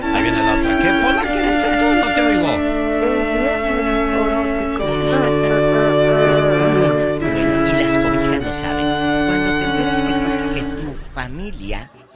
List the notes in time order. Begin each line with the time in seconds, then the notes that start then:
0.00 C#4 E4 A4 A5
0.63 G5
1.22 D4 F5
2.43 A3 E5
3.61 C#4
4.79 D3 F#4 D5
7.20 C#3 E4 E5
8.39 D3 D4 F#5
9.61 C#4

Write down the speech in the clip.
Ahí viene la otra. ¿Qué, Pola? ¿Qué dices tú? No te oigo. Es viernes erótico. Ah, ah, ah. Bueno, y las cobijas lo saben. Cuando te enteras que tu, que tu familia